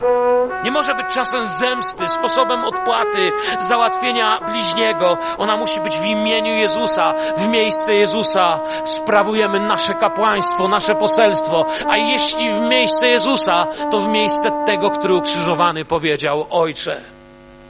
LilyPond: \new Staff \with { instrumentName = "trombone" } { \time 4/4 \tempo 4 = 122 b4 fis'2. | e'4. fis'8 gis'4 fis'4~ | fis'4 e'2 dis'4~ | dis'1~ |
dis'2. e'4~ | e'4 f'4 dis'2 | d'4 dis'2. | d'1 | }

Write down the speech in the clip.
Nie może być czasem zemsty, sposobem odpłaty, załatwienia bliźniego. Ona musi być w imieniu Jezusa, w miejsce Jezusa. Sprawujemy nasze kapłaństwo, nasze poselstwo. A jeśli w miejsce Jezusa, to w miejsce tego, który ukrzyżowany powiedział: Ojcze.